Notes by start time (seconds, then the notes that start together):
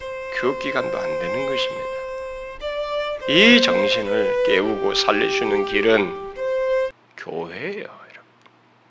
0.00 C5
2.60 D5
3.20 C5
4.04 B4
4.62 G4
6.35 C5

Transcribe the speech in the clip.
교육기관도 안 되는 것입니다. 이 정신을 깨우고 살려주는 길은 교회예요.